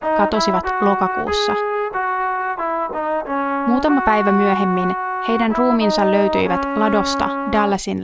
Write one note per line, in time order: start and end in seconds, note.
0.02 0.33 D#4
0.33 0.64 E4
0.64 1.27 F#4
1.27 1.91 G#4
1.93 2.57 F#4
2.57 2.90 E4
2.93 3.25 D#4
3.25 3.87 C#4
3.87 5.48 F#4
5.50 5.80 E4
5.80 6.44 D#4
6.45 7.74 C#4